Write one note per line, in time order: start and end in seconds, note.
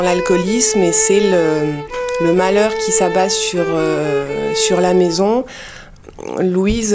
0.00 0.46 B4
0.46 1.87 A4
1.89 2.35 B4
2.35 3.53 A4
3.55 3.76 G4
3.76 4.00 F#4
4.03 4.26 G#4
4.27 5.22 A4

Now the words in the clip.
l'alcoolisme et c'est le, le, malheur qui s'abat sur, sur la maison Louise